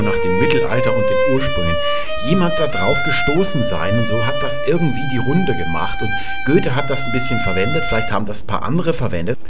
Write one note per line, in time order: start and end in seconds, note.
0.00 0.67 A#4
0.70 1.37 C5
1.37 2.04 D5
2.05 2.71 D#5
2.71 3.37 F5
3.37 4.72 D5
4.75 6.76 G5
6.76 8.11 F5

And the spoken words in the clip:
nach dem Mittelalter und den Ursprüngen jemand da drauf gestoßen sein. Und so hat das irgendwie die Runde gemacht. Und Goethe hat das ein bisschen verwendet, vielleicht haben das ein paar andere verwendet.